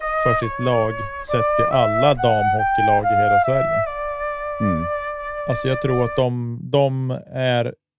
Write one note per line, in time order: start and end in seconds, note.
0.00 0.41 D#5
0.41 1.26 C#5
1.27 1.70 D5
1.70 2.13 E5
2.16 2.58 F#5
2.58 3.01 G5
3.02 3.44 F5
3.44 3.86 E5
3.86 6.21 D5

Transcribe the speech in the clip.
för sitt lag sett till alla damhockeylag i hela Sverige. Mm. Alltså jag tror att de, de är.